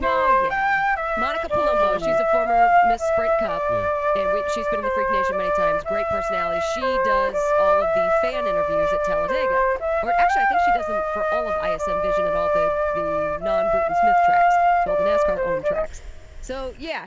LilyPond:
\new Staff \with { instrumentName = "flute" } { \time 4/4 \tempo 4 = 121 c''4 g''4 e''4 d''4 | e''4 f''4 e''4 d''4~ | d''4.~ d''16 c''4 d''4 e''16~ | e''4.~ e''16 c''4 d''4 e''16~ |
e''8. d''2 c''4 e''16~ | e''16 f''8 g''8 f''8 dis''2 d''16~ | d''2. e''4 | f''2 d''4 c''8 d''16 dis''16 | }